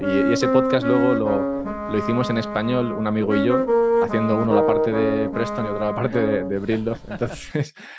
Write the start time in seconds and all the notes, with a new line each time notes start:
0.00 C#4
0.39 C4
0.79 C#4
1.23 C#3
1.64 G#3
3.27 C#4
3.47 C4
3.66 A#3
4.08 G#3
4.47 D#3
4.90 C#3
5.32 G#3
6.10 C#3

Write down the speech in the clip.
Y, ese podcast luego lo, lo hicimos en español, un amigo y yo, haciendo uno la parte de Preston y otra la parte de, de Entonces,